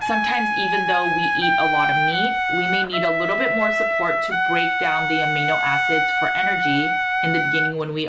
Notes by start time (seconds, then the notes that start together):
0.00 G#5
1.41 G5
2.13 F#5
2.92 E5
4.30 F#5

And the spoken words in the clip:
Sometimes even though we eat a lot of meat, we may need a little bit more support to break down the amino acids for energy in the beginning when we